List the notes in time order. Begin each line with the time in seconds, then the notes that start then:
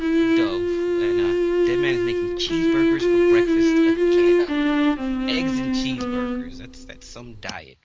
0.00 E4
0.48 F4
2.49 E4
3.00 F4
3.46 E4
3.96 F4
4.48 D4
4.96 C4
5.97 B3